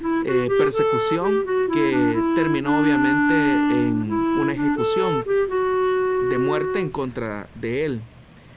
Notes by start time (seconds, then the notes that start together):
0.00 E4
0.25 F#4
0.47 G4
0.71 A4
1.20 G4
1.45 F#4
1.68 E4
1.91 D4
2.12 E4
2.61 D4
4.07 E4
4.54 D4
4.76 A4
5.25 G4
5.48 F#4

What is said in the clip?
eh, persecución que terminó obviamente en una ejecución de muerte en contra de él.